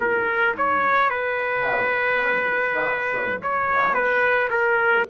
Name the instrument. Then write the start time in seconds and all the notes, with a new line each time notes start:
trumpet
0.00 A#4
0.57 C#5
1.09 B4
3.42 C#5
3.94 B4
4.50 A#4